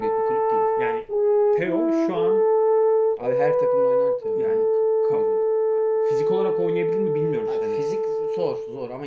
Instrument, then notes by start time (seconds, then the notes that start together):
horn
0.00 A4
1.09 G#4
1.62 E4
2.13 A4
3.20 B4
4.21 A4